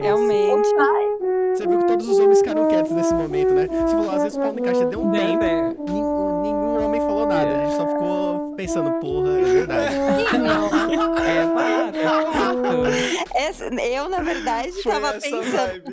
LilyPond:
\new Staff \with { instrumentName = "horn" } { \time 4/4 \tempo 4 = 146 gis'2. fis'4 | f'4 g'4 dis'4 e'4 | fis'4 e'4 d'8 cis'8 b4 | e'2 d'2~ |
d'1~ | d'4 e'4 fis'4. e'8 | cis'4 dis'4 e'2~ | e'4 dis'4 b2 | }